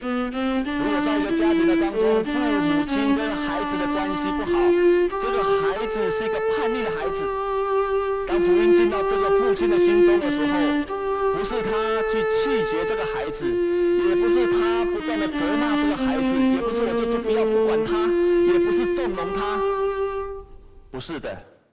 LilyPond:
\new Staff \with { instrumentName = "viola" } { \time 4/4 \tempo 4 = 94 b8 c'8 d'4 e'4 a8 d'8~ | d'8 cis'8 d'2 f'4 | g'4 a'2 g'4~ | g'4 f'4 g'4 f'4 |
d'4 g'4 a'2~ | a'4 f'2~ f'8 dis'8 | d'4 c'4 ais4 a4 | f'2 g'2 | }